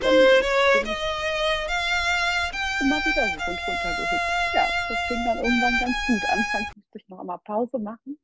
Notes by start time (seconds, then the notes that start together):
0.02 C5
0.41 C#5
0.85 D#5
1.68 F5
2.52 G5
3.38 F5
5.43 G5
5.86 G#5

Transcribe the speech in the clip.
Dann bin ich immer wieder hoch und runter gehüpft. Ja, das ging dann irgendwann ganz gut. Anfangs musste ich noch immer Pause machen.